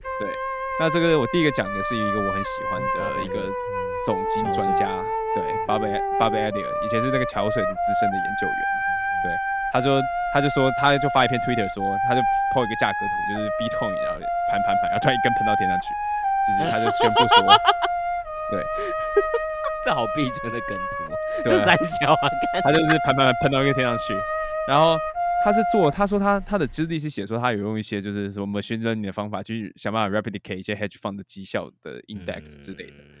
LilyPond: \new Staff \with { instrumentName = "flute" } { \time 4/4 \tempo 4 = 74 c''2 d''4 c''4 | b'4 a'8 g'8 a'4 g'4 | d''4 dis''8 f''8 g''2 | f''2~ f''8 g''4 gis''8~ |
gis''8 dis''4 f''4 g''4 gis''8 | g''8 f''2 dis''4.~ | dis''4 cis''4 dis''4 f''4~ | f''4 dis''2 f''4 | }